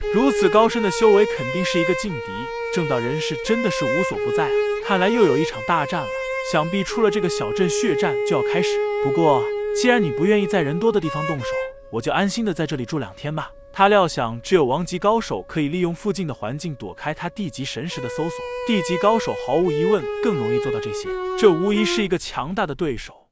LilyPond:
\new Staff \with { instrumentName = "violin" } { \time 4/4 \tempo 4 = 87 gis'4 ais'4 c''4 ais'4~ | ais'4 c''4 gis'4 ais'4 | c''2 gis'2~ | gis'1 |
cis''8 c''8 cis''2.~ | cis''1~ | cis''2 b'2~ | b'8 a'8 gis'4. fis'4 f'8 | }